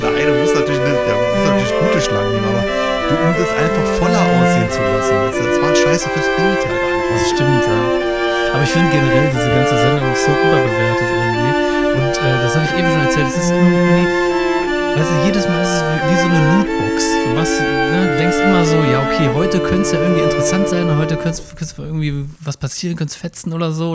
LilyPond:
<<
  \new Staff \with { instrumentName = "violin" } { \time 4/4 \tempo 4 = 90 d''1 | e''2 f''4 e''4 | d''4 g''4 a''2 | g''2 f''4 g''4 |
a''2 g''2 | a''2. g''4~ | g''4 a''4 g''4 f''4 | e''4 d''2. | }
  \new Staff \with { instrumentName = "violin" } { \time 4/4 a'4 b'4. c''8 d''4~ | d''4 c''2. | b'4 c''2 d''4~ | d''4 c''4 d''4 c''4~ |
c''4 d''2 c''4~ | c''2 d''2 | c''8 ais'8 a'2.~ | a'1 | }
  \new Staff \with { instrumentName = "viola" } { \time 4/4 fis'2 g'2~ | g'8 e'8 a'2 g'4 | f'4 g'4 f'2~ | f'4 e'4 a'4 g'4 |
f'2. e'4 | f'1 | e'2.~ e'8 d'8~ | d'8 cis'8 f'2. | }
  \new Staff \with { instrumentName = "cello" } { \time 4/4 d'4 b4 g8 a8 b8 g8 | c'8 b8 a8 g8 f4 c'4 | d'4 e'4 f'8 e'8 d'8 c'8 | ais4 c'4 d'4 e'4 |
f'4 d'4 ais4 c'4 | f4 f'8 e'8 d'8 c'8 ais4 | c'4 cis'2 d'4 | a4 d2. | }
>>